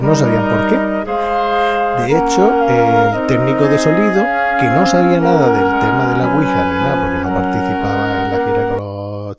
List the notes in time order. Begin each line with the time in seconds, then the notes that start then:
0.00 G3 D#4 A#4 D#5
1.03 G#3 G#4 C5 F5
2.07 A#3 C#4 A#4 F#5
2.60 F5
3.11 C4 D#4 D#5
3.62 G#4
4.14 C#4 F5
4.67 C4
5.18 A#3 A#4 F#5
5.69 G#3
6.19 F#3 B4 G#5
6.78 F3
7.22 F#3 A#4 F#5
7.78 G#3
8.28 A#3